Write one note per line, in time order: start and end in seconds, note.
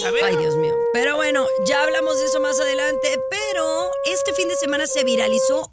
0.00 1.12 A#4
1.14 3.37 C5
3.37 4.87 C#5
4.88 5.63 C5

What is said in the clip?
saber? Ay, Dios mío. Pero bueno, ya hablamos de eso más adelante. Pero este fin de semana se viralizó